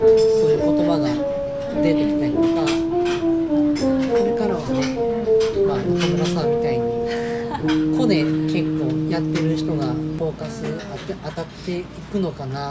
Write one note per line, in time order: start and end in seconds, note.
0.00 0.58 A3
0.58 1.15 D4
1.15 1.74 C#4
1.74 2.33 D4
2.35 2.91 E4
2.91 3.19 F4
3.19 3.48 E4
3.48 3.77 D4
3.80 4.08 C4
4.08 4.66 A#3
4.67 4.95 C4
4.95 5.24 A#3
5.24 5.53 A3
5.54 5.83 G3
5.84 6.40 F3
6.40 7.57 A#3
7.59 10.19 D#3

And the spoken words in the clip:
そういう言葉が出てきたりとかこれからはねまあ中村さんみたいに個で結構やってる人がフォーカス当て当たっていくのかな。